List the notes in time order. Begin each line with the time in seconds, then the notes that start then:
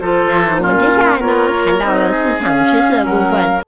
0.00 F3 F4 A4 C5
0.47 D#4
0.56 A#2 C#4 F4 A#4
1.19 A#3 F4 A#4 C#5
1.80 C4 D#4 D#5
2.10 G#4
2.39 C#4 F5
3.03 F#3 A#4 F#5
3.31 F5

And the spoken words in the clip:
那我们接下来呢，谈到了市场趋势的部分。